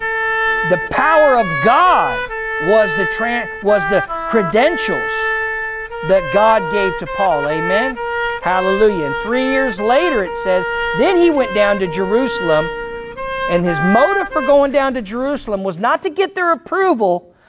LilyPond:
\new Staff \with { instrumentName = "oboe" } { \time 4/4 \tempo 4 = 132 a'2 gis'4 cis''4 | b'4 a'2. | g'4 e'4 a'2~ | a'4 ais'8 c''4 ais'4 c''8 |
ais'8 a'4 ais'4 c''4 ais'8~ | ais'8 a'4 c''4 ais'4.~ | ais'4 c''4 ais'2~ | ais'4 c''4 g'4. c''8 | }